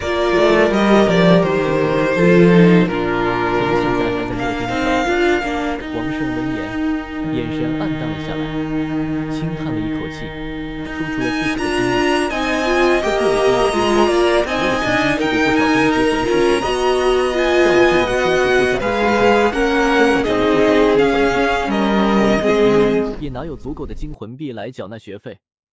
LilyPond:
<<
  \new Staff \with { instrumentName = "violin" } { \time 4/4 \tempo 4 = 83 d''4 dis''8 d''8 c''2 | ais'2 f''2 | g''1~ | g''2.~ g''8 gis''8 |
ais''4 gis''4 g''16 ais''4.~ ais''16 | gis''4 g''8 gis''8 ais''2 | gis''4 fis''4 f''4 fis''4 | dis''4 f''4 dis''2 | }
  \new Staff \with { instrumentName = "violin" } { \time 4/4 ais'2. a'4 | f'2 ais'2~ | ais'1~ | ais'1~ |
ais'4 dis''2~ dis''8 d''8 | dis''4 ais'2 dis''4~ | dis''2 b'4 ais'4 | gis'2 ais'4 gis'4 | }
  \new Staff \with { instrumentName = "viola" } { \time 4/4 f'4 g'2 f'8 dis'8 | d'2~ d'8 dis'8 f'8 d'8 | dis'1~ | dis'1 |
f'4 dis'8 f'8 g'4 f'4 | dis'2~ dis'8 f'8 fis'4 | f'4 fis'4 gis'4 cis'4 | dis'4 cis'2 c'4 | }
  \new Staff \with { instrumentName = "cello" } { \time 4/4 ais8 a8 g8 f8 dis4 f4 | ais,2 ais8 c'8 d'8 ais8 | dis'2 dis2~ | dis2. dis'4 |
d'4 c'4 ais4 gis8 ais8 | c'8 d'8 dis'4. cis'8 b4~ | b2 gis4 ais4 | c'4 cis'4 g4 gis4 | }
>>